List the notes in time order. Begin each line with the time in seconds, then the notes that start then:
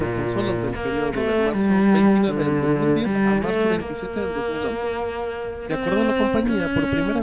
0.00 A#2
0.75 A#3
1.15 A3
1.53 G3
2.27 D3
3.05 G3
3.42 A3
3.80 A#3
5.69 C4
6.48 C#4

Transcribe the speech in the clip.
de consolas del periodo de marzo 29 del 2010 a marzo 27 del 2011. De acuerdo a la compañía, por primera